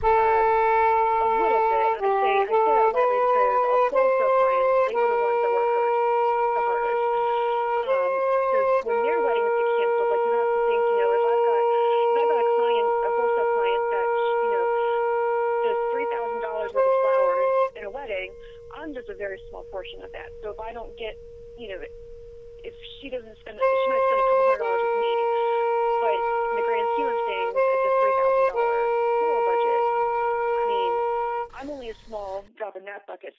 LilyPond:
\new Staff \with { instrumentName = "saxophone" } { \time 4/4 \tempo 4 = 61 a'2 g'8 a'8 b'4 | c''4 ais'2. | c''4 ais'2.~ | ais'1~ |
ais'4 c''4 ais'2~ | ais'1 | c''4 ais'2. | c''4 ais'2. | }